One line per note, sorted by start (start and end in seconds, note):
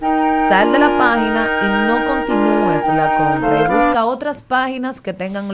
0.00 0.57 D#4
0.00 3.41 A#4
0.00 0.58 G5
0.57 1.12 D4
0.57 1.12 F4
0.57 1.13 G#5
1.12 2.25 D#4
1.12 2.26 G5
2.26 2.83 D4
2.26 2.83 F4
2.26 2.82 G#5
2.82 3.40 D#4
2.82 3.68 D#4
2.82 3.38 G5
3.40 3.66 A3
3.40 3.69 C5
3.40 3.95 F5
3.66 3.95 B3
3.66 3.95 D4
3.66 3.95 D5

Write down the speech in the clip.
sal de la página y no continúes la compra y busca otras páginas que tengan